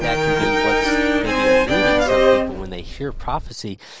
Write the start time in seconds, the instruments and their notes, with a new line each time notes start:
0.00 cello D#3, viola D#4, violin A#4 G5
0.45 cello D#4
0.84 cello D4
1.25 cello C4, violin C5 G#5
1.67 cello B3, viola D4, violin D5 G5
1.98 violin F5
2.06 cello C4, viola G4, violin C5 D#5